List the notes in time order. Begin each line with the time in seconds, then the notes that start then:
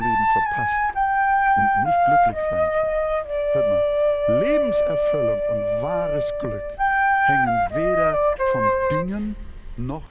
0.00 A5
0.45 G#5
0.94 G5
1.85 F5
2.32 D#5
3.23 D5
6.77 G5
7.45 F5
7.71 D#5
8.12 D5
8.38 C5